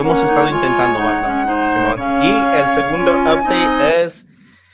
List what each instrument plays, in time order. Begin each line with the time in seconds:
0.00 bassoon A#3, clarinet C#4, oboe C#5, flute F#5
0.26 clarinet D#4
0.48 bassoon G#3, clarinet F4, flute G#5
0.96 clarinet D#4, flute F#5
1.25 clarinet C#4
1.44 clarinet D#4, oboe C5
1.95 bassoon C#3, clarinet C#4, oboe C#5, flute F5
2.95 bassoon C#4, clarinet F4, flute G#5
3.42 bassoon C4, clarinet D#4, oboe D#5